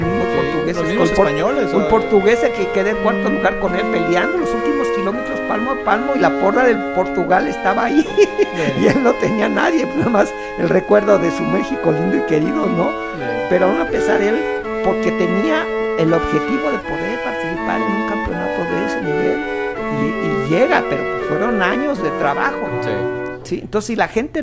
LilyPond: <<
  \new Staff \with { instrumentName = "trumpet" } { \time 4/4 \tempo 4 = 82 cis''4 dis''4 f''2 | dis''4 f''4 cis''4 dis''4 | f''2 g''4 gis''4~ | gis''1~ |
gis''4 fis''4 g''4 fis''4 | e''2 fis''4 gis''4 | a''4 gis''4 fis''4 e''4 | fis''8 e''8 d''4 cis''8 b'4. | }
  \new Staff \with { instrumentName = "viola" } { \time 4/4 ais'4 c''4 cis''2~ | cis''4 c''4 ais'4 gis'4~ | gis'2 ais'4 c''4~ | c''2. cis''4 |
gis'4 cis''4 b'4 a'8 b'8 | cis''2 d''8 cis''8 b'4 | cis''4 b'4 a'8 b'8 cis''4~ | cis''4. b'8 ais'4 fis'4 | }
  \new Staff \with { instrumentName = "horn" } { \time 4/4 f'4 gis'2 ais'4~ | ais'4 f'2 dis'4 | cis'2. dis'4~ | dis'2. e'4~ |
e'2 d'8 e'8 fis'8 gis'8 | a'2. e'4~ | e'4 d'8 e'8 fis'8 gis'8 a'8 g'8 | fis'2 e'8 d'4. | }
  \new Staff \with { instrumentName = "double bass" } { \time 4/4 ais4 gis4 cis'8 c'8 ais8 gis8 | g4 a4 ais4 c'4 | cis'2 ais4 gis4~ | gis2. cis'4 |
b4 a4 b8 cis'8 d'4 | a2 d'4 e'4 | a4 b8 cis'8 d'4 a4 | ais4 b4 fis4 b,4 | }
>>